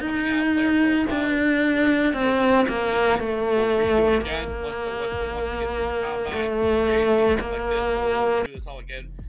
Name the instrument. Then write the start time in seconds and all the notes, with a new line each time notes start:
cello
0.00 D#4
1.10 D4
2.13 C4
2.68 A#3
3.18 A3
4.21 A#3
6.32 A3
7.40 A#3